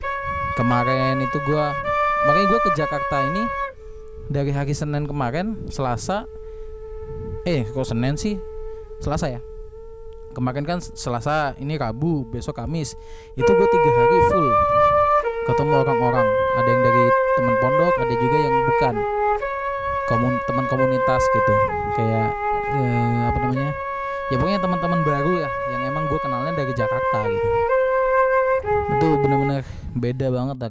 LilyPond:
\new Staff \with { instrumentName = "flute" } { \time 4/4 \tempo 4 = 65 cis''2 d''4 cis''4 | a'1~ | a'1~ | a'2~ a'8 ais'4 d''8~ |
d''8 ais'4 c''2 ais'8~ | ais'8 gis'8 cis''4. c''4 gis'8~ | gis'4. cis''2~ cis''8~ | cis''4 c''8 ais'8 c''4 gis'4 | }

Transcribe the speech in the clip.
Kemarin itu gue makanya gue ke Jakarta ini dari hari Senin kemarin Selasa eh kok Senin sih? Selasa ya. Kemarin kan Selasa ini Rabu besok Kamis. Itu gue tiga hari full ketemu orang-orang. Ada yang dari teman pondok ada juga yang bukan komun teman komunitas gitu. Kayak eh, apa namanya? Ya pokoknya teman-teman baru ya yang emang gue kenalnya dari Jakarta gitu. Betul benar-benar beda banget lah.